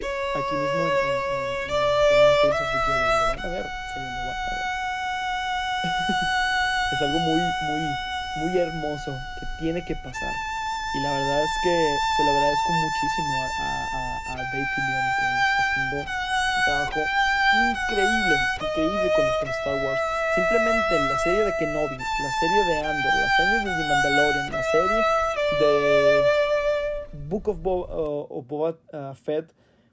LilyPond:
\new Staff \with { instrumentName = "violin" } { \time 4/4 \tempo 4 = 71 cis''2 d''4 e''4 | fis''1~ | fis''1 | a''1~ |
a''4 g''2 fis''4 | g''4 fis''4 dis''4 e''4~ | e''2 a''4 g''4 | fis''4 e''4 d''2 | }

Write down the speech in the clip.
aquí mismo en, en, en, en, también Tales of the Jedi. Lo van a ver, en serio, lo van a ver. es algo muy, muy, muy hermoso que tiene que pasar. Y la verdad es que se lo agradezco muchísimo a, a, a Dave Filioni que está haciendo un trabajo increíble, increíble con, con Star Wars. Simplemente la serie de Kenobi, la serie de Andor, la serie de The Mandalorian, la serie de Book of, uh, Boba uh, Fett,